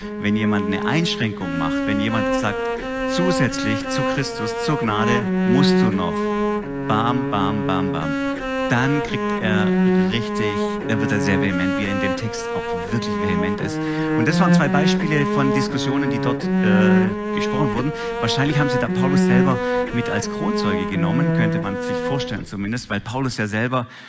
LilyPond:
\new Staff \with { instrumentName = "cello" } { \time 4/4 \tempo 4 = 86 gis2 cis'4 c'8 ais8 | c'4 cis'8 c'8 ais4 gis8 fis8~ | fis8 gis4 cis2 cis'8 | c'8 ais8 gis8 fis4 gis4 cis8~ |
cis8 cis'8 c'8 ais4 gis4 dis8~ | dis8 f8 fis8 gis4 cis4 fis8~ | fis8 gis4 ais4 b8 fis4 | b8 ais8 gis4 e4 b4 | }